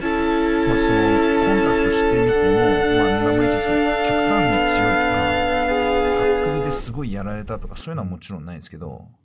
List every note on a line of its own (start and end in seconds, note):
0.00 2.27 C#4
0.00 2.24 E4
0.00 5.67 A4
0.00 2.26 A5
2.24 6.77 D4
2.24 4.49 D4
2.24 3.40 F#5
3.40 6.79 F5
4.49 6.76 B3
5.67 6.81 G#4